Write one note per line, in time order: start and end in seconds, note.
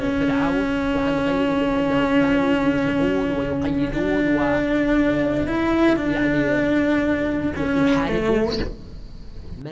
0.00 3.91 C#4
3.92 5.47 D4
5.47 5.96 E4
5.96 7.52 D4
7.56 8.06 C#4
8.06 8.58 A3